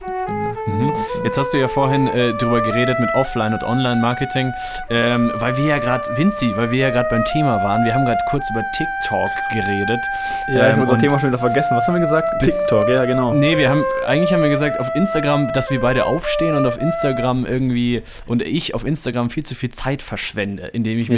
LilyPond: \new Staff \with { instrumentName = "flute" } { \time 4/4 \tempo 4 = 111 fis'8 gis'8 a'4 b'4 a'4 | d''4 e''4 fis''2~ | fis''4 d''2.~ | d''8 dis''4 f''2 g''8~ |
g''1~ | g''4 f''4 e''4 d''4 | e''8 d''8 c''4 d''4 e''4~ | e''4 c''4 d''4 e''4 | }